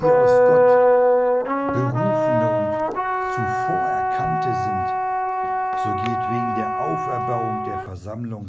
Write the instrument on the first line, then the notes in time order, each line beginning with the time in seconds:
trombone
0.01 B3
1.45 C#4
1.94 D#4
2.95 F#4